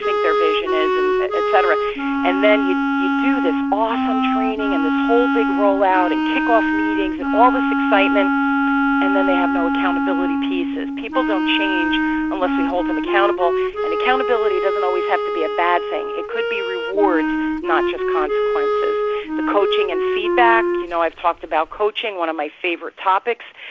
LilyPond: \new Staff \with { instrumentName = "clarinet" } { \time 4/4 \tempo 4 = 92 gis'4 fis'4 gis'4 cis'4~ | cis'2 c'4 cis'4~ | cis'4 dis'2 cis'4~ | cis'1~ |
cis'4 dis'2 cis'8 dis'8 | f'8 fis'8 gis'2.~ | gis'4 ais'4 dis'4 f'8 fis'8 | gis'4. dis'8 gis'8 fis'8 f'4 | }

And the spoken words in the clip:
think their vision is, and et cetera. And then you you do this awesome training and this whole big rollout and kickoff meetings and all this excitement and then they have no accountability pieces. People don't change unless we hold them accountable, and accountability doesn't always have to be a bad thing. It could be rewards, not just consequences. The coaching and feedback, you know, I've talked about coaching, one of my favorite topics.